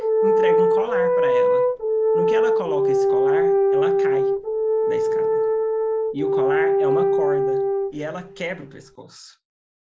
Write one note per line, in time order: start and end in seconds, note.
0.00 0.87 A4
0.87 1.75 B4
1.79 2.64 A4
2.64 4.41 G4
4.43 6.17 A4
6.17 7.94 G4